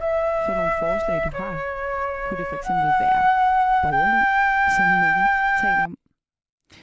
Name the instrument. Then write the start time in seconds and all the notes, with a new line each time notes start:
flute
0.00 E5
1.33 C#5
2.63 F#5
3.91 G5